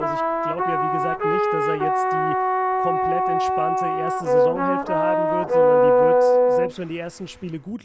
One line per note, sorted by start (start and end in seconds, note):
0.00 0.57 E4
0.57 1.19 F#4
1.19 1.79 G#4
1.79 4.24 F#4
4.24 4.55 B3
4.55 4.85 C#4
4.86 5.47 D#4
5.47 6.70 B3